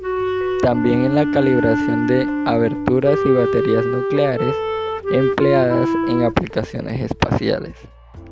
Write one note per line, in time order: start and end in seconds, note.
0.00 0.67 F#4
0.70 3.03 D4
3.03 4.34 G4
4.34 5.00 A4
5.03 5.36 G4
5.37 5.66 F4
5.66 6.33 E4